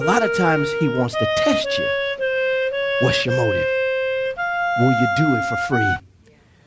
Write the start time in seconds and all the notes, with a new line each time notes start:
0.00 A#4
1.12 D#5
1.64 C#5
2.18 C5
2.71 C#5
3.27 C5
4.36 F5
5.70 F#5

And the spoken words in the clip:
lot of times He wants to test you. What's your motive? Will you do it for free?